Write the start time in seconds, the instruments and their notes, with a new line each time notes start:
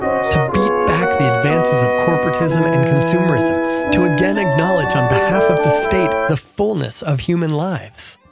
0.00 tuba C#4, trombone F#4, horn C5, trumpet D#5
0.25 horn A#4
0.47 tuba B3, trombone F4, horn G#4, trumpet C#5
0.98 tuba A#3, trombone F#4, horn C#5, trumpet F#5
1.47 tuba B3, horn B4, trumpet D#5
2.48 tuba E3, trombone E4, trumpet G#5
3.35 tuba E4
3.86 tuba D4
4.33 tuba C#4, horn C#5, trumpet A5
4.81 tuba F#3, trombone F#4, horn D5
5.09 tuba G3
5.33 tuba A3, trombone E4, trumpet G5
5.57 trombone D4
5.84 trombone E4, horn C#5